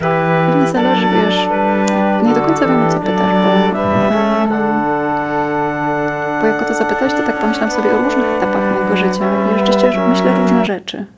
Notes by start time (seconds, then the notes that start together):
0.00 E3 E4 G4 B4
0.73 F#3 D4 A4 D5
1.49 G3 B4
1.87 G4
2.24 D3 F#4 A4
2.63 E3 G4
3.01 F#3 A4 D5
3.73 G3 B4 E5
4.12 A3 C#4 A4
4.47 D3 D4 F#5
6.92 D4
7.33 C#4
7.67 B3 B4
8.04 A3
8.44 G3
8.82 F#3
9.16 G3 C#4 E5
9.58 B3
9.92 F#3 C#4 A#4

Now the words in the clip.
Pewnie zależy, wiesz, nie do końca wiem o co pytasz, bo mhm. Bo jak o to zapytałeś, to tak pomyślałam sobie o różnych etapach mojego życia i rzeczywiście myślę różne rzeczy.